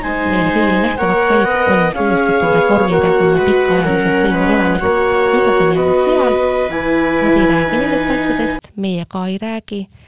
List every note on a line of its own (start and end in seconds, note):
0.00 0.97 G#3
0.00 0.95 D#4
0.00 0.98 C5
0.00 0.96 G#5
0.96 1.43 A#3
0.96 1.93 A#4
0.96 1.44 C#5
0.96 1.91 F#5
1.43 1.91 B3
1.43 1.92 D#5
1.93 2.41 C#4
1.93 2.89 G#4
1.93 3.36 C#5
1.93 2.88 F5
2.41 2.88 B3
2.89 3.36 A#3
2.89 3.84 F#4
2.89 5.75 F#5
3.36 3.83 G#3
3.36 3.83 B4
3.83 4.31 F#3
3.83 4.78 C#4
3.83 4.30 A#4
4.30 4.79 G#3
4.30 4.78 B4
4.78 5.74 A#3
4.78 6.68 F#4
4.78 5.75 C#5
5.74 6.69 B3
5.74 8.59 B4
5.74 6.70 D#5
6.69 8.59 E3
6.69 7.66 E4
6.69 8.59 G#5
7.66 8.59 D#4